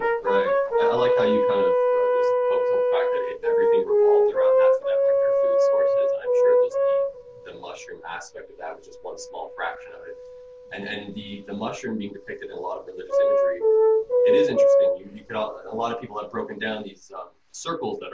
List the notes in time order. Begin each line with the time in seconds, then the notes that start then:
0.00 A#4
0.25 B4
0.45 C#5
0.71 A#4
0.94 B4
3.42 A#4
3.86 G#4
4.33 C5
4.81 C#5
6.23 B4
6.71 C#5
7.13 B4
13.09 C#5
13.60 A4
14.09 B4
14.53 C#5